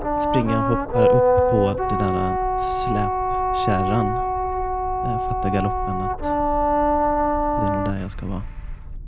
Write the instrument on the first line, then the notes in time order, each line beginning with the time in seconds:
trombone
0.00 D4
0.44 C#4
0.91 B3
1.77 F#4
6.19 D4